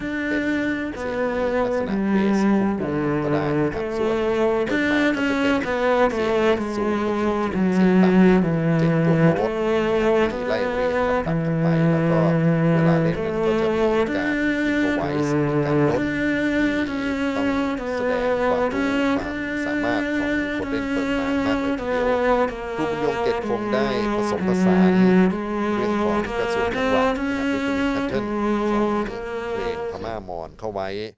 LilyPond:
\new Staff \with { instrumentName = "cello" } { \time 4/4 \tempo 4 = 64 d'4 b4 g4 d4 | a4 d'8 cis'8 b8 a8 gis4 | fis4 e4 a4 b4 | e2 a4 d'4 |
d4 d'4 cis'4 b4 | cis'8 d'4. cis'4~ cis'16 b8. | ais4 gis4 fis4 gis4 | ais8 c'8 cis'4 gis4 ais4 | }